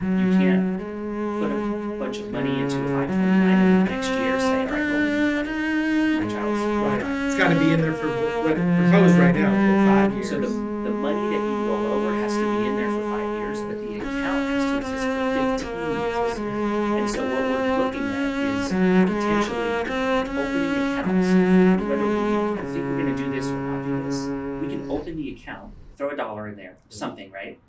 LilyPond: \new Staff \with { instrumentName = "cello" } { \time 4/4 \tempo 4 = 77 fis4 gis2 cis4 | fis4 c'4 d'4 dis'4 | gis4 cis'4 ais4 f4 | g4 gis2.~ |
gis2 cis'4 c'4 | ais4 gis4 c'4 cis'4 | fis8 gis8 ais8 c'8 cis'4 fis4 | gis4 cis2. | }